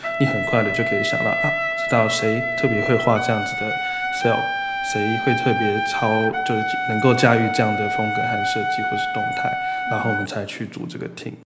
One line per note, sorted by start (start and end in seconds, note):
0.02 3.15 E5
3.15 4.21 F#5
4.21 6.31 G5
6.32 10.26 F#5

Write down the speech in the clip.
你很快的就可以想到啊，我知道谁特别会画这样子的 cel。谁会特别超，就是能够驾驭这样的风格和设计或是动态，然后我们才去组这个 team。